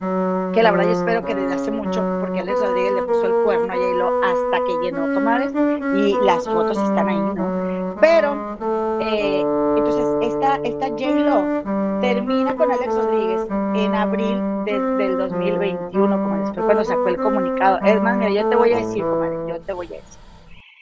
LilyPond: \new Staff \with { instrumentName = "bassoon" } { \time 4/4 \tempo 4 = 98 fis4 f4 cis4 fis4 | b4 ais4 b2 | cis'4 d'8 cis'8 b8 a8 g4 | fis4 gis4 a4 d4~ |
d2 d'4 g4 | c'8 b8 a4 g2 | c'4 f4 g4 a8 b8 | c'4 g4 a8 a,8 e4 | }